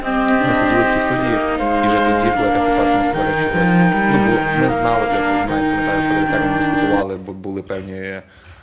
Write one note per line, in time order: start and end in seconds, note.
0.00 1.17 C4
0.00 0.39 C4
0.00 1.58 G4
0.00 1.57 D#5
0.39 0.78 D4
0.80 2.36 D#4
1.21 1.59 A#3
1.57 2.34 G#3
1.57 2.36 C5
1.57 3.13 F5
2.34 3.12 A#3
2.34 3.13 D4
2.34 7.03 A#4
3.13 3.52 D#3
3.13 5.08 D#4
3.13 4.69 G5
3.53 3.92 F3
3.93 4.31 G3
4.31 4.70 D#3
4.69 5.48 A#3
4.69 5.47 F5
5.09 5.46 D4
5.46 7.03 D#3
5.46 6.24 D#4
5.46 7.03 G5
6.27 7.03 D4